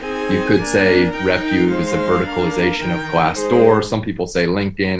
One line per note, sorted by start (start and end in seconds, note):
0.00 0.56 C4
0.00 0.56 D#4
0.00 0.57 G#4
0.00 1.12 G#5
0.58 1.13 A#3
0.58 1.13 D4
0.58 1.70 A#4
1.12 1.67 D#4
1.12 2.23 D#4
1.12 1.67 G5
1.67 2.22 G#3
1.67 2.25 C5
1.67 2.78 F5
2.23 2.80 A#3
2.23 2.78 D4
2.23 3.34 A#4
2.79 3.35 D#3
2.79 3.90 D#4
2.79 3.34 G5
3.34 3.91 G#3
3.34 3.90 G#4
3.34 3.89 C5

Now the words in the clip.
You could say RepVue is a verticalization of Glassdoor. Some people say LinkedIn.